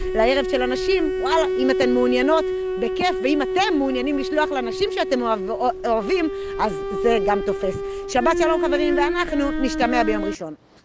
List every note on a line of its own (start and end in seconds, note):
0.00 5.98 F#4
5.98 8.16 G4
8.18 9.27 F4
9.27 10.35 D#4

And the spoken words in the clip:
לערב של אנשים, וואלה, אם אתן מעוניינות, בכיף, ואם אתם מעוניינים לשלוח לאנשים שאתם אוהב, אוהבים, אז זה גם תופס. שבת שלום חברים, ואנחנו נשתמע ביום ראשון.